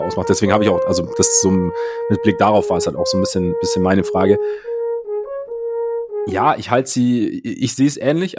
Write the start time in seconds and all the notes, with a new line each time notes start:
0.00 A4
0.21 A#4
0.44 C5
1.06 A#4
2.52 G#4
2.94 C5
3.33 A#4
3.96 G#4
4.64 A#4
5.04 G#4
5.24 C#5
5.47 A#4
6.09 G#4
6.27 F#4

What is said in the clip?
ausmacht. Deswegen habe ich auch, also das so mit Blick darauf war es halt auch so ein bisschen, bisschen meine Frage. Ja, ich halte sie, ich sehe es ähnlich.